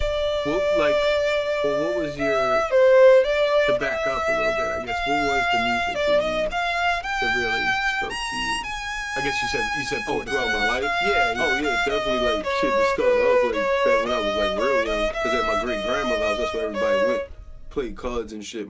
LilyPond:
\new Staff \with { instrumentName = "violin" } { \time 4/4 \tempo 4 = 111 d''1 | e''4 c''4 d''4 e''4~ | e''4 f''2 d''8 dis''8 | f''4 g''2 ais''4 |
gis''2. fis''4 | f''4 fis''8 f''8 dis''4 cis''4 | b'4 cis''4 dis''4 cis''8 dis''8 | e''4 dis''2 cis''4 | }